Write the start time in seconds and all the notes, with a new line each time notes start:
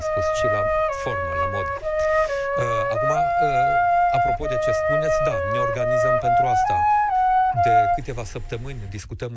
0.00 D#5
0.88 C#5
1.82 D#5
2.27 C#5
2.93 D#5
3.14 F5
4.40 D#5
5.30 C#5
5.76 D#5
6.22 F5
6.43 F#5
6.64 G#5
7.09 F#5
7.54 F5